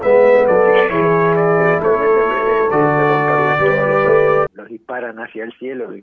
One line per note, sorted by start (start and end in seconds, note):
0.00 0.46 G#3
0.00 0.88 B3
0.00 0.46 B4
0.00 0.46 E5
0.46 0.89 F#3
0.46 0.92 A4
0.46 0.89 D5
0.88 1.79 E3
0.88 2.67 E4
0.88 1.80 G#4
0.88 1.34 C#5
1.35 1.80 D5
1.80 2.71 A3
1.80 3.59 A4
1.80 2.70 C#5
2.70 3.59 D3
2.70 3.58 F#4
2.70 4.47 D5
3.58 4.03 G3
3.58 4.47 G4
3.58 4.47 B4
4.05 4.47 A3